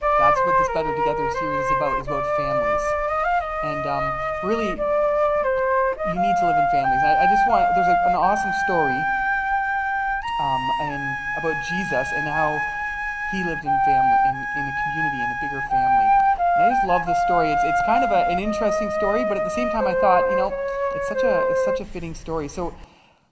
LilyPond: \new Staff \with { instrumentName = "flute" } { \time 4/4 \tempo 4 = 88 d''8 c''8 ais'4 c''4 d''4~ | d''8 dis''16 f''16 dis''2 d''4 | c''8. dis''16 f''4 g''4 f''4 | g''2. ais''4 |
gis''1 | g''4 gis''2 g''4 | f''8 g''16 gis''16 f''2 dis''4~ | dis''4 c''4 cis''4 c''4 | }